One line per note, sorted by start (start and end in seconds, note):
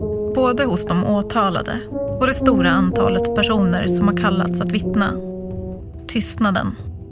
0.00 1.91 G#3
1.91 2.39 C#4
2.39 2.88 C4
2.92 3.84 A#3
3.84 4.80 F3
4.83 5.80 F#3